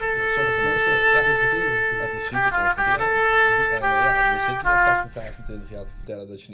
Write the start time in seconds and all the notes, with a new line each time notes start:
0.00 A4
2.33 G4
2.51 F4
2.77 G4
2.98 A4
3.81 G4
4.64 F4